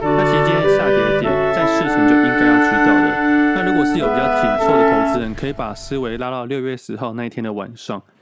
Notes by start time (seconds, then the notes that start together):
0.00 D3 F#4 A4 D5
0.62 G3 G4 B4
1.22 C#4 F#4 A4 E5
1.58 E4
1.83 D4 F#5
3.97 G#3 B3 B4 E5
4.58 A3 C#4 A4